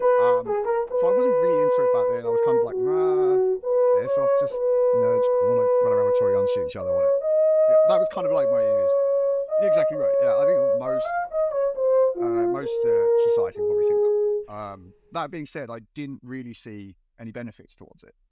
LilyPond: \new Staff \with { instrumentName = "horn" } { \time 4/4 \tempo 4 = 133 b'4 gis'8 ais'8 b'2~ | b'4 ais'4 fis'2 | b'4 cis''4 b'2~ | b'2. cis''4 |
dis''2 cis''2~ | cis''4 dis''4 cis''2 | dis''8 f''8 dis''8 cis''8 c''4 f'4 | ais'2 gis'2 | }